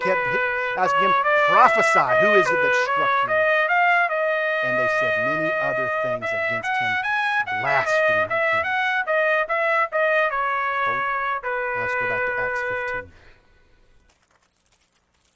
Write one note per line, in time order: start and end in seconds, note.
0.00 0.82 B4
0.84 1.23 C#5
1.23 1.63 D5
1.63 2.04 E5
2.07 2.45 D#5
2.45 2.86 B4
2.86 3.27 C#5
3.27 3.68 D#5
3.68 4.09 F5
4.09 6.21 D#5
6.21 6.61 E5
6.63 7.03 F#5
7.03 7.44 G#5
7.46 7.66 F#5
7.66 7.85 E5
7.85 8.26 D#5
8.29 8.63 E5
8.63 9.04 F#5
9.06 9.47 D#5
9.48 9.89 E5
9.91 10.30 D#5
10.30 11.42 C#5
11.43 13.06 B4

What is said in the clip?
kept asking him, Prophesy, who is it that struck you? And they said many other things against him, blaspheming him. Hold. Now let's go back to Acts 15.